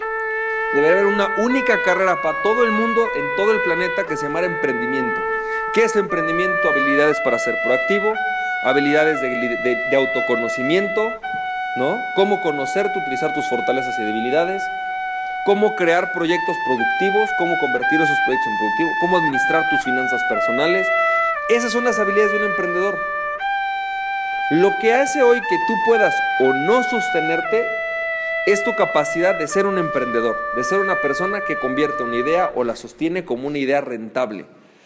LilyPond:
\new Staff \with { instrumentName = "trumpet" } { \time 4/4 \tempo 4 = 59 a'4. b'8 cis''4 b'4 | a'2 d''4 e''4 | fis''4 e''2 fis''4~ | fis''1 |
a''8 g''8 fis''8 g''8 a''4 g''8 fis''8 | e''4 d''2 g''4~ | g''4 a''8 g''8 fis''4 e''4~ | e''4 d''2. | }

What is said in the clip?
Debería haber una única carrera para todo el mundo, en todo el planeta, que se llamara emprendimiento. ¿Qué es emprendimiento? Habilidades para ser proactivo, habilidades de, autoconocimiento, ¿no? Cómo conocerte, utilizar tus fortalezas y debilidades, cómo crear proyectos productivos, cómo convertir esos proyectos en productivos, cómo administrar tus finanzas personales. Esas son las habilidades de un emprendedor. Lo que hace hoy que tú puedas o no sostenerte es tu capacidad de ser un emprendedor, de ser una persona que convierte una idea o la sostiene como una idea rentable.